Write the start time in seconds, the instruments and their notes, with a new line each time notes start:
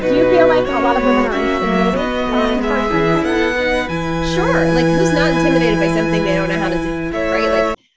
0.00 cello B2, viola D#4, violin F#4 B4
0.65 cello A#3, viola C#4, violin C#5
0.96 cello G#3, viola B3
1.30 cello A#3, viola C#4, violin E5
1.60 cello F#3, viola A#3
1.94 viola B3, cello B3, violin D#5
2.26 cello A3
2.57 cello G#3, violin G#4 E5
2.89 cello E3, viola E4
3.22 cello B3, violin A4 F#5
3.55 viola D#4, violin B4
3.88 cello E3, viola E4, violin G#5
7.12 cello A3, violin C#5 E5